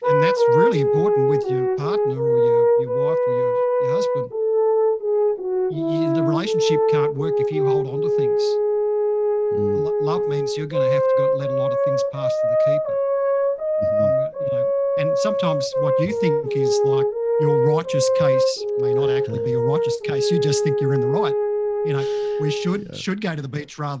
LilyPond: \new Staff \with { instrumentName = "horn" } { \time 4/4 \tempo 4 = 84 b'8 ais'8 gis'4 fis'8 gis'8 ais'4 | b'2 a'4 gis'8 fis'8 | e'4 a'4 gis'8 g'8 gis'4~ | gis'2. c''4 |
cis''4 dis''4 cis''4 dis''4 | cis''2 c''8 ais'8 gis'4 | ais'4 c''4 gis'4 ais'4 | gis'1 | }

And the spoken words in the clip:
and that's really important with your partner or your your wife or your your husband you, the relationship can't work if you hold on to things. Mm. Love means you're going to have to go, let a lot of things pass to the keeper. Mm-hmm. Um, you know, and sometimes what you think is like your righteous case may not actually be your righteous case. You just think you're in the right. You know, we should yeah. should go to the beach rather